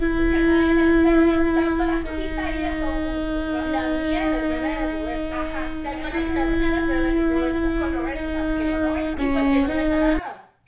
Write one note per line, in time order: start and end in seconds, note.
0.00 2.03 E4
2.04 6.11 D#4
6.12 8.14 E4
8.14 9.15 D#4
9.18 9.68 C#4
9.68 10.19 D#4